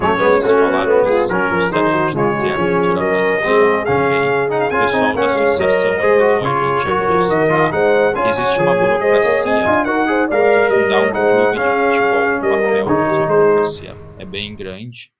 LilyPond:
<<
  \new Staff \with { instrumentName = "trumpet" } { \time 4/4 \tempo 4 = 140 cis''4 fis'4. gis'8 ais'4 | c''4 cis''2 dis''4~ | dis''4 f''4. fis''16 f''16 gis''4 | fis''8 f''8 dis''2 cis''4~ |
cis''4 dis''4 fis''4 gis''4~ | gis''4 dis''4 gis''4 fis''4 | f''4 dis''4 fis''4 f''4~ | f''4 dis''4 cis''4 c''4 | }
  \new Staff \with { instrumentName = "horn" } { \time 4/4 cis'2~ cis'8 f'8 fis'8 ais'8 | gis'8 fis'8 f'8 fis'8 gis'4 ais'4 | gis'1 | cis''2 c''4 gis'4 |
ais'2 c''4 cis''4~ | cis''4 c''8 cis''8 dis''4 ais'8 c''8 | d''4 dis''8 cis''8 c''4 gis'4~ | gis'4 ais'4 gis'8 g'8 gis'4 | }
  \new Staff \with { instrumentName = "trombone" } { \time 4/4 a8 b8 cis'4 b4 cis'4 | dis'4 gis4 cis'2 | c'4 cis'4. dis'8 f'8 dis'8 | cis'4 ais'4 gis'8 fis'8 f'4 |
fis'4. f'8 dis'4 f'8 fis'8 | gis'2~ gis'8 f'8 fis'8 gis'8 | ais'2 dis'4 cis'4~ | cis'4. ais8 dis'2 | }
  \new Staff \with { instrumentName = "tuba" } { \time 4/4 fis8 gis8 a8 b8 a8 gis8 fis8 f8 | dis4 cis4 f4 fis4 | gis4 cis2 cis'8 c'8 | ais8 gis8 fis4 gis4 cis4 |
fis8 f8 dis4 gis4 cis'4 | f8 fis8 gis8 ais8 c'8 d'8 dis'4 | gis4 g4 gis4 cis'4~ | cis'4 g4 dis4 gis4 | }
>>